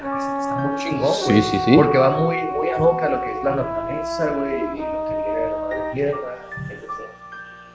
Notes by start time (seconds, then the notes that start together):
0.00 C#4
1.21 F#4
3.59 E4
4.77 D#4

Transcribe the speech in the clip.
representa. Está muy chingón. Sí, sí, sí. Porque va muy, muy a lo que es la naturaleza, güey, y lo que viene de la madre tierra, etc.